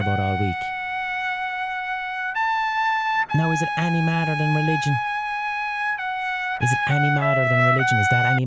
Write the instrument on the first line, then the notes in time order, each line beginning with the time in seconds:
trumpet
0.00 F#5
2.35 A5
3.29 G#5
5.98 F#5
6.60 G#5
6.90 F#5
7.21 E5
7.79 F#5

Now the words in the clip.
about all week. Now, is it any madder than religion? Is it any madder than religion? Is that any